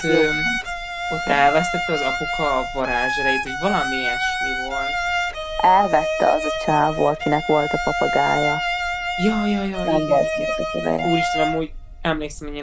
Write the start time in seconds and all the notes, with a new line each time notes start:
0.00 F#5
0.64 F5
2.84 G#5
3.46 F#5
4.70 F5
5.34 D#5
7.19 F5
9.73 D#5
10.97 F5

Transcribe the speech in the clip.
volt. ott elvesztette az apuka a varázserejét, vagy valami ilyesmi volt. Elvette az a csávó, akinek volt a papagája. Ja, ja, ja, Nem igen, igen. Úristen, amúgy emlékszem, hogy én